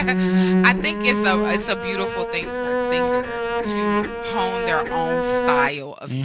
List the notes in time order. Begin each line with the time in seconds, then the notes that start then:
0.00 F#3
0.82 G#3
1.61 A#3
2.44 B3
3.24 A#3
3.63 G#3
4.05 A#3
4.88 B3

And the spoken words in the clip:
I think it's a it's a beautiful thing for a singer to hone their own style of Mhm.